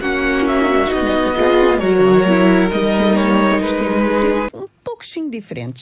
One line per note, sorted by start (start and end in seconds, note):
0.00 0.90 A#3
0.00 0.87 C#4
0.00 1.35 F#4
0.00 0.45 F#5
0.47 0.91 E5
0.87 1.31 D#4
0.87 1.78 D#5
0.94 1.81 B3
1.35 1.80 F4
1.35 1.79 G#4
1.78 2.70 F#3
1.78 2.26 F#4
1.78 4.03 A#4
1.78 2.68 C#5
2.27 2.70 E4
2.70 3.60 G3
2.70 4.49 D#4
2.70 3.15 D#5
3.16 3.61 C#5
3.61 4.49 G#3
3.61 4.49 B4
4.07 4.49 G#4